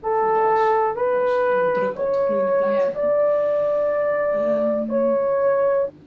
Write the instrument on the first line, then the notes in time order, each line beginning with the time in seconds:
horn
0.02 A4
0.96 B4
1.96 C#5
2.95 D5
4.89 C#5